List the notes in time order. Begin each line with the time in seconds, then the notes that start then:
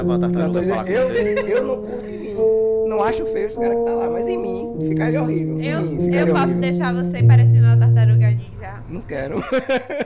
0.00 F3
0.59 F#3
1.16 G#3
2.35 A3
3.56 A#3
4.74 D#3
5.97 F3
7.18 A#2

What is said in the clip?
vai uma Não, tartaruga dizendo, falar com eu, você. eu não curto em mim. Não acho feio os caras que tá lá, mas em mim ficaria horrível. Em Eu, mim eu ficaria posso horrível. deixar você parecendo uma tartaruga ninja. Não quero.